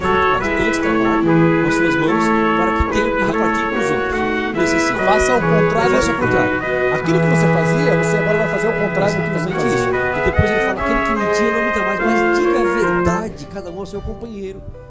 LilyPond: <<
  \new Staff \with { instrumentName = "trumpet" } { \time 4/4 \tempo 4 = 145 cis''4 e''4 cis''4 b'4~ | b'4 cis''2 b'4 | cis''2 fis''4 e''4 | dis''4 cis''2 b'4 |
dis''4 e''2.~ | e''2. fis''4 | dis''8 e''8 fis''4 e''4 dis''4~ | dis''4 f''4 cis''4 c''4 | }
  \new Staff \with { instrumentName = "trumpet" } { \time 4/4 a'4 b'4. a'8 gis'4 | b'4 a'2 b'4 | a'4 fis'2 b'4~ | b'2 ais'4 fis'4 |
b'1~ | b'2. cis''4 | b'4 dis''4 cis''4 c''4~ | c''2~ c''8 ais'4 a'8 | }
  \new Staff \with { instrumentName = "viola" } { \time 4/4 fis'4 e'2.~ | e'1~ | e'2 dis'4 e'4 | fis'4 gis'4 fis'8 e'8 dis'4 |
fis'4 gis'2.~ | gis'2. fis'4~ | fis'8 gis'8 a'4 gis'2~ | gis'4 f'2. | }
  \new Staff \with { instrumentName = "double bass" } { \time 4/4 fis4 gis4 a4 e4 | gis4 a2 gis4 | a4 ais4 a4 gis4 | fis4 e4 fis4 b,4 |
b4 e2.~ | e2. ais4 | b4. c'8 cis'4 gis4~ | gis4 a4 ais4 f4 | }
>>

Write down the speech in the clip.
furte mais. Antes trabalhe com as suas mãos para que tenha que repartir com os outros que necessitam. Faça o contrário. Faça ao contrário. Aquilo que você fazia, você agora vai fazer o contrário do que você Exatamente fazia. isso. né? E depois ele fala: aquele que mentia, não minta mais, mas diga a verdade, cada um ao seu companheiro.